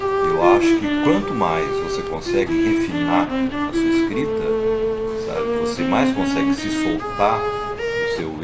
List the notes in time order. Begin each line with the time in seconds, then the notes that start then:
0.00 G4
0.41 F4
0.60 E4
0.82 D4
1.21 G4
2.25 F4
2.48 E4
2.91 D4
3.28 C4
3.51 D4
3.72 E4
4.11 A3
5.34 A#3
5.77 C4
6.14 C#4
6.57 D#4
6.99 G#4
7.78 A#4